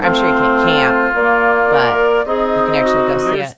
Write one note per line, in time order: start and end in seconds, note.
0.00 1.11 A3
0.00 1.13 C4
0.00 2.25 F4
0.00 1.12 C5
1.14 2.25 A#3
1.14 1.69 A#3
1.14 2.25 D5
1.69 2.25 A#4
2.25 3.36 C4
2.25 3.36 D#4
2.25 2.80 G#4
2.25 3.36 D#5
2.80 3.36 F#4